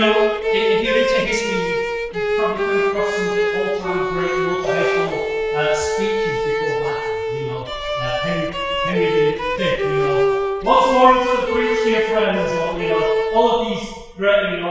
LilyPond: \new Staff \with { instrumentName = "violin" } { \time 4/4 \tempo 4 = 141 gis'4 a'4 c''4 ais'4~ | ais'4 gis'4 g'4 gis'4~ | gis'4 fis'2 g'4 | a'1~ |
a'2 d''2 | cis''4 a'4 b'8 c''8 g'4~ | g'4 c''4 b'4 a'4~ | a'4 b'4 a'2 | }